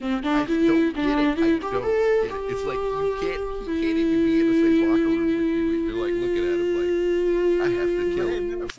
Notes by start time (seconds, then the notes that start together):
0.01 C4
0.23 D4
0.47 E4
0.95 D4
1.36 E4
1.62 G4
1.82 A4
2.29 G4
3.66 E4
5.93 F4